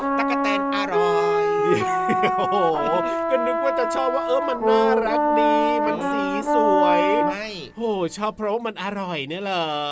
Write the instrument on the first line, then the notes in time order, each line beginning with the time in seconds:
trombone
0.00 C#4
0.91 G#4
1.80 F#4
2.76 E4
4.59 A3
5.06 D4
5.99 C#4
6.44 D4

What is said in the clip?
ตั๊กแตนอร่อยเดี๋ยวโอ้โหก็นึกว่าจะชอบว่าเออมันน่ารักดี มันสีสวยไม่โอ้ชอบเพราะว่ามันอร่อยเนี่ยเหรอ